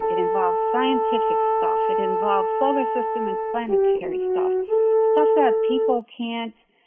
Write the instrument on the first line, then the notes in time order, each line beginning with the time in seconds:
horn
0.00 A4
3.68 G4
4.02 F#4
4.68 A4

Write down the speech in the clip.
It involves scientific stuff. It involves solar system and planetary stuff. Stuff that people can't